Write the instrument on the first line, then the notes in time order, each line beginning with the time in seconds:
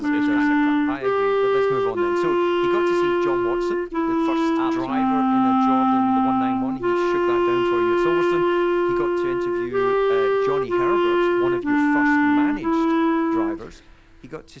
clarinet
0.00 D4
1.00 G4
1.94 F4
3.91 E4
4.87 C4
6.80 F4
9.70 G4
10.67 F4
11.62 D4
12.60 E4